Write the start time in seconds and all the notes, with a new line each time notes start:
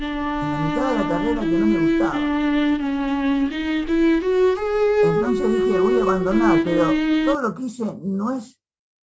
0.00 D4
1.41 E4
2.12 D4
2.79 C#4
3.50 D#4
3.88 E4
4.21 F#4
4.56 G#4
5.24 F#4
6.32 E4
6.65 D#4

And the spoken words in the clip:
en la mitad de la carrera que no me gustaba. Entonces dije, voy a abandonar, pero todo lo que hice no es